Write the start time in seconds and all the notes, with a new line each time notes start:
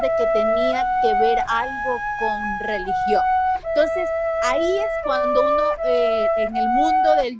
0.00 E5
0.72 F#5
1.47 G#5
2.85 F#5
3.62 E5
5.03 D5
5.77 E5
6.51 F#5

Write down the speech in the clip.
de que tenía que ver algo con religión. Entonces, ahí es cuando uno eh, en el mundo del